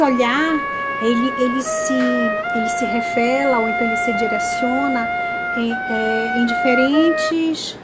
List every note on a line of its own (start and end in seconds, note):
0.00 1.62 C#5
1.64 2.43 D#5
2.43 5.67 F5
5.69 6.47 F#5
6.47 6.88 F5
6.92 7.32 D#5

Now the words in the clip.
olhar, ele, ele, se, ele se revela, ou então ele se direciona em, é, em diferentes,